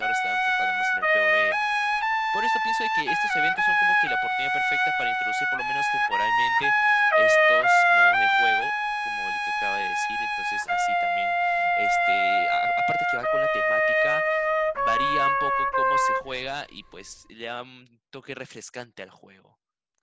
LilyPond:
\new Staff \with { instrumentName = "trumpet" } { \time 4/4 \tempo 4 = 118 fis''2 dis''4 gis''4 | a''2 gis''8 fis''8 gis''4 | fis''2. gis''4 | ais''4 gis''4 dis''4 f''4 |
g''4 gis''2.~ | gis''4 f''2.~ | f''2 dis''2~ | dis''4 cis''2 c''4 | }